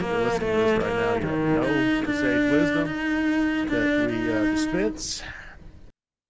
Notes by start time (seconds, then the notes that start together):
0.00 A#3
0.40 A3
0.81 A#3
1.22 D#3
1.63 D#4
2.05 D4
2.85 D#4
3.68 D4
4.09 D#4